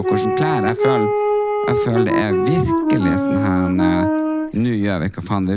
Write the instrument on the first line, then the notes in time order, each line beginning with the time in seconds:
saxophone
0.00 F#4
0.76 G#4
1.90 F#4
2.06 E4
2.27 F#4
2.65 E4
2.83 D#4
2.99 C#4
3.75 D#4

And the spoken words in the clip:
og hvordan klær. Jeg føler, jeg føler det er virkelig sånn her eh, Nå gjør vi hva faen vi